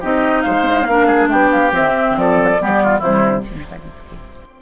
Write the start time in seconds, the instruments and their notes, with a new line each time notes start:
0.00 bassoon C4, clarinet D#4, oboe G4, flute D#5
0.41 bassoon G#3, oboe C5, flute F5
0.86 bassoon A#3, clarinet D4, oboe A#4
1.06 oboe G#4
1.29 bassoon B3, oboe G4, flute G5
1.51 flute F5
1.71 clarinet C4, bassoon C4, flute E5
2.16 bassoon F3, oboe A4, flute D5
2.58 bassoon G3, clarinet B3, oboe G4
2.83 oboe F4
2.98 bassoon C3, clarinet G3, oboe E4, flute C5